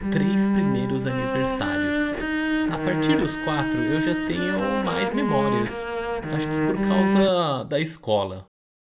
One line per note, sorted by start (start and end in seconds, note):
0.01 1.07 G3
1.07 1.60 C4
1.60 2.14 D4
2.20 2.68 D#4
2.68 3.22 D#3
3.23 4.31 D#4
4.35 4.58 D4
4.58 4.85 C4
4.85 5.11 A#3
5.11 5.65 G#3
5.68 6.22 A#3
6.23 6.75 D#3
6.75 7.29 G3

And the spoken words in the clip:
três primeiros aniversários. A partir dos quatro eu já tenho mais memórias, acho que por causa da escola.